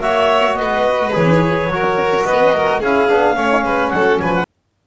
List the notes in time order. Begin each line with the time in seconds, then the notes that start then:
0.00 A#3 F#4 C#5 E5
0.55 B3 B4 D#5
1.12 E3 G#4 C#5
1.67 F#3 F#4
1.74 A#4
2.25 B3 B4 D#5
2.54 A#4
2.80 C#4 E4 G#4 F5
3.09 B3 D4
3.34 A3 C#4 C#5
3.63 G#3 B4
3.89 F#3 A4 F#5
4.19 F3 B4 G#5
4.34 F#5